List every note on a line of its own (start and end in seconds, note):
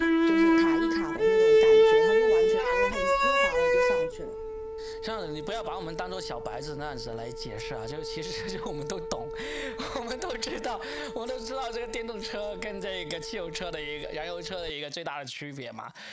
0.00 1.17 E4
1.17 2.63 A4
2.63 2.92 B4
2.93 3.52 C#5
3.52 4.10 B4
4.10 14.69 A4